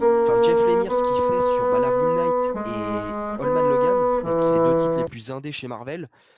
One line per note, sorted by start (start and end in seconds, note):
0.00 0.85 A#3
0.88 2.54 B3
2.54 3.38 G#3
3.41 4.22 B3
4.22 5.07 E3